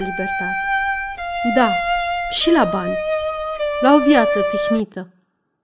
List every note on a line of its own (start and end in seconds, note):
0.00 1.17 G5
1.17 2.37 F5
2.40 3.58 D#5
3.58 4.78 D5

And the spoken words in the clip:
libertate. Da, și la bani, la o viață tihnită.